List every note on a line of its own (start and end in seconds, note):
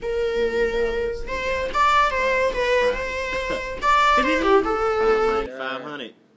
0.02 1.27 A#4
1.27 1.69 C5
1.73 2.10 D5
2.10 2.53 C5
2.53 2.93 B4
2.93 3.78 C5
3.82 4.23 D5
4.23 4.42 C5
4.42 4.63 G4
4.64 5.46 A4